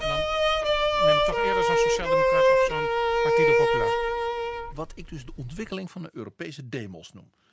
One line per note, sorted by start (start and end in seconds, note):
0.00 0.65 D#5
0.65 1.31 D5
1.31 1.99 A#4
2.04 2.69 C5
2.69 4.71 A#4